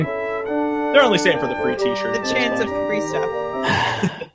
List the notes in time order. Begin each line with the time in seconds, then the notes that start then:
0.00 C#4 E4 A4 E5
0.45 D4 F#5
1.31 A#3 A#4 G5
1.57 A3 C5
1.76 G3 G4 D5 A#5
2.22 C4 D#5 A5
2.65 D4 D5 A#5
2.88 D#3
3.09 A3 C5
3.30 A#3 D5
3.51 C4 E5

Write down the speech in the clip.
t-shirt. They're only staying for the free T-shirt. The at this chance of free stuff. It's